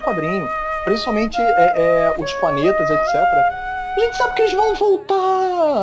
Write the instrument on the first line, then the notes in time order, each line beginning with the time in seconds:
flute
0.00 D#5
1.33 F5
1.73 D#5
2.20 C#5
2.63 D#5
3.07 F5
3.50 F#5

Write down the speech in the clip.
quadrinho. Principalmente é, é, os planetas, etc. A gente sabe que eles vão voltar.